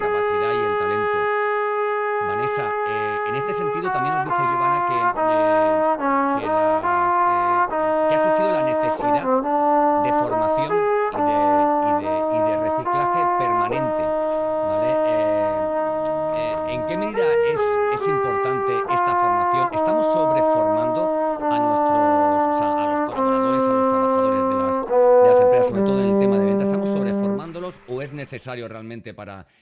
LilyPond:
\new Staff \with { instrumentName = "trombone" } { \time 4/4 \tempo 4 = 70 gis'1~ | gis'8 fis'8 f'4 dis'4 cis'8 dis'8 | f'4 dis'4. d'16 c'16 d'4 | dis'8 gis'8 d'4 dis'4 f'4 |
dis'1 | ais'8 gis'8 g'4 f'4 dis'4~ | dis'4 d'2 c'4~ | c'4 b4 g2 | }